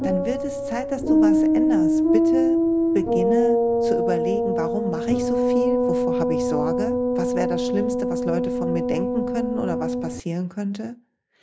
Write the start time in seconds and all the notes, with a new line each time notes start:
0.00 C#4
1.05 D#4
2.03 E4
3.06 A#3
5.10 B3